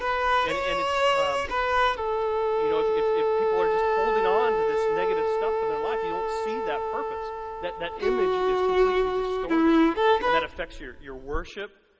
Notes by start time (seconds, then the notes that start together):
0.00 B4
0.49 C#5
1.50 B4
1.96 A4
8.01 F#4
9.48 E4
9.95 A4
10.21 B4